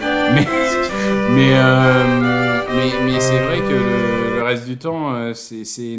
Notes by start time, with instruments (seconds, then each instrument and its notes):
0.00 double bass B3, viola D4, violin D5, trumpet G5
0.44 double bass C4, viola E4, violin C5, trumpet E5
0.69 viola F4
0.88 double bass G3, viola G4, violin B4, trumpet D5
1.78 double bass D#4, violin C5, trumpet G5
2.20 double bass B3, violin D5, trumpet F5
2.66 double bass C4, violin C5, trumpet D#5
2.88 violin B4, trumpet D5
3.09 double bass C3, violin C5, trumpet D#5
3.54 double bass G3, violin B4, trumpet D5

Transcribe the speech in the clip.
Mais, mais, euh, mais, mais c'est vrai que le, le reste du temps, euh, c'est les